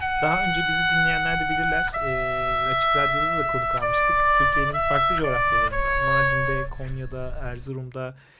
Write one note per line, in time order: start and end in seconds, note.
0.00 1.90 F#5
1.92 3.81 E5
3.81 4.73 D5
4.73 5.20 E5
5.23 5.70 D5
5.71 6.66 C#5